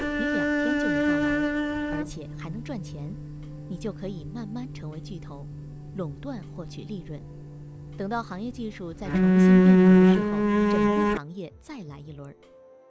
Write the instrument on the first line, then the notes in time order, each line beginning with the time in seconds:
cello
0.00 D4
2.02 D3
9.13 F#3
10.15 G#3